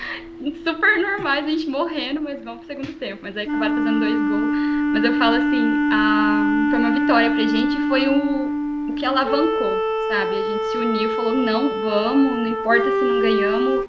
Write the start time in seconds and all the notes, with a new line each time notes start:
0.00 E4
3.45 D4
9.23 A4
12.69 G4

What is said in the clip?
Super normais, a gente morrendo, mas vamos pro segundo tempo. Mas aí acabaram fazendo dois gols. Mas eu falo assim, a, foi uma vitória pra gente foi o, o que alavancou, sabe? A gente se uniu, falou, não, vamos, não importa se não ganhamos.